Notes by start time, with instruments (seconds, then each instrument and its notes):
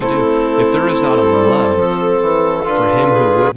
0.00 bassoon A3, trombone C4, clarinet E4, violin A4
1.31 bassoon G3
1.76 bassoon F3, clarinet A4
2.21 bassoon E3
2.64 bassoon D3, trombone F4, violin B4
3.11 clarinet G#4